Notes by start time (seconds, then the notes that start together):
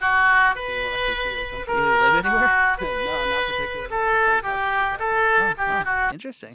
0.00 F#4
0.55 B4
1.67 A#4
2.22 F#4
2.77 B4
3.90 A4
4.42 G4
4.99 A4
5.57 G4
5.85 F#4